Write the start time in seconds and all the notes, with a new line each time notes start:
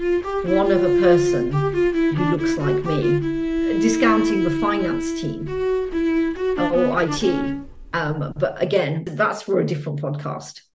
0.00 F4
0.24 G4
0.47 E4
0.64 F4
1.52 G4
1.73 F4
1.93 E4
2.17 D4
2.38 E4
2.60 F#4
2.84 G4
3.02 F4
3.21 E4
5.46 F#4
5.92 E4
6.36 F#4
6.56 D4
6.73 B3
6.99 E4
7.07 D4
7.21 C#4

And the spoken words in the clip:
one other person who looks like me, discounting the finance team or IT. Um, but again, that's for a different podcast.